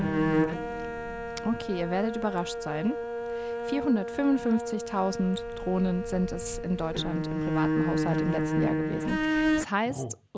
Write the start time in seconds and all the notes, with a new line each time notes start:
0.00 D#3
0.52 A#3
6.96 D#3
9.08 D#4